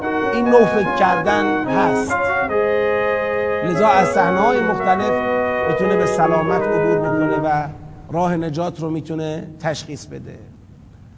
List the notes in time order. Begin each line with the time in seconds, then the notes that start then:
0.00 D#4 F#4 A#4 F#5
0.23 C#4
0.42 B3 D#5 G#5
0.84 C#4 F4 C#5
1.08 B4
1.24 D#4 F#4 A#4 F#5
1.63 C4 D#4 G#4 G#5
1.86 F#5
2.07 C#4 F4 C#5 F5
2.28 F#4
2.47 G#3 G#4 C5 D#5
3.71 C#4 C#5 E5
3.93 B3
4.13 A#3 C#4 F#5
4.37 G#3
4.54 F#3 F#4 B4
4.76 A#4 E5
4.97 B3 B4 D#5
5.62 A#3
5.80 G#3 G#4
6.02 F#3
6.21 F3 C#5
6.42 G3 D#4 A#4
6.60 G#3 B4
6.84 G#4
7.04 D#3 A#4
7.24 G4